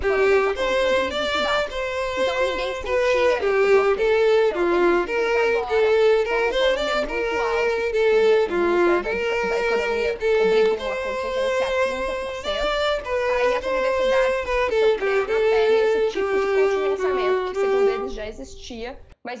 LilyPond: \new Staff \with { instrumentName = "violin" } { \time 4/4 \tempo 4 = 106 g'4 c''4 d''4 c''4~ | c''4 b'4 g'4 a'4 | f'4 ais'4 a'4 ais'8 c''8 | d''8 ais'4. a'4 f'4 |
ais'2 a'4 c''4~ | c''2 d''4 b'4 | c''4. b'8 a'8 g'8 a'4~ | a'8 g'4. fis'4 g'4 | }